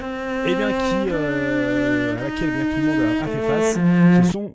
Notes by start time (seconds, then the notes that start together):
0.00 C4
1.10 D4
2.18 D#4
3.25 A3
3.75 F3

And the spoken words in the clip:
eh bien qui euh, à laquelle bien tout le monde a, fait face, ce sont